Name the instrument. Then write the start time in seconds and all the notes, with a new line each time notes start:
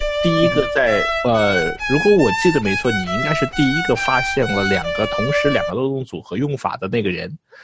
violin
0.00 D5
0.86 E5
1.34 F#5
1.79 G#5
2.18 A5
2.64 G#5
2.84 F#5
3.06 E5
3.52 F#5
3.94 G5
4.42 F#5
4.83 D5